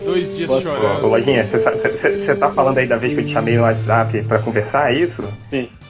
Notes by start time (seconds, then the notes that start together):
0.00 G3
0.50 F#3
0.99 G3
1.50 A3
2.02 G3
2.56 F#3
3.03 D3
3.48 A2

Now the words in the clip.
Dois dias Ô, chorando. ô, Lojinha, você tá falando aí da vez que eu te chamei no WhatsApp pra conversar, é isso? Sim.